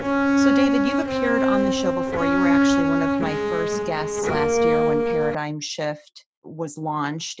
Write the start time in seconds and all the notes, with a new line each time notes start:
0.00 C#4
1.06 C4
2.15 C#4
3.20 G#3
4.29 A#3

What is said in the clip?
So, David, you've appeared on the show before. You were actually one of my first guests last year when Paradigm Shift was launched